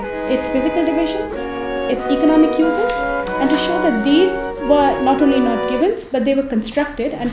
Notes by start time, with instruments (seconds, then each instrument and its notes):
0.00 double bass G#3, horn D#4, flute G#4, clarinet B4
1.31 double bass A#3, horn C#4, flute F#4, clarinet C#5
1.97 horn B3, double bass B3, clarinet D#5
2.30 double bass A#3
2.60 double bass G#3, flute B4, clarinet F5
2.94 horn C#4
3.24 double bass F#3, horn D#4, clarinet F#5
3.90 horn C#4, flute A#4
4.55 horn F#4, clarinet C#5
5.16 double bass B3, flute B4, clarinet D5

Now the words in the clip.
Its physical divisions its economic uses and to show that these were not only not givens but they were constructed and